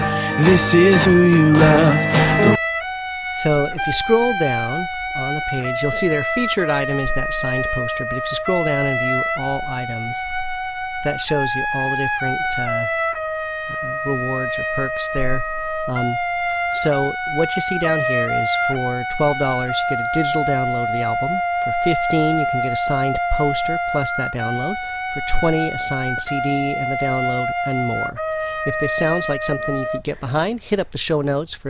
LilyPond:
\new Staff \with { instrumentName = "trumpet" } { \time 4/4 \tempo 4 = 64 d''2 e''4 fis''4 | g''4 fis''4 e''4 dis''4~ | dis''4 e''4 fis''2 | gis''4 fis''8 e''8 dis''2~ |
dis''4 f''4 fis''4 dis''8 f''8 | fis''4 f''2.~ | f''2 fis''2 | f''2 dis''2 | }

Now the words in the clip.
This is who you love. So if you scroll down on the page, you'll see their featured item is that signed poster. But if you scroll down and view all items, that shows you all the different uh, uh, rewards or perks there. Um, so what you see down here is for $12 you get a digital download of the album. For 15 you can get a signed poster plus that download. For 20 a signed CD and the download and more. If this sounds like something you could get behind, hit up the show notes for